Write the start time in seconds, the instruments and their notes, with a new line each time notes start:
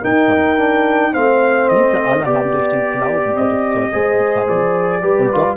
0.00 trombone D#4, tuba D#4, horn A#4, trumpet G5
0.57 trombone D4
1.12 tuba A3, trombone C4, horn C5, trumpet F5
1.68 trumpet D#5
2.24 tuba B3, trombone G4, trumpet D5, horn D5
3.35 tuba C4, trumpet D#5
3.92 tuba G#3, trombone G#4, horn C5
4.48 tuba F3, trumpet D5
5.01 tuba G3, trombone G4, horn B4
5.31 trombone F4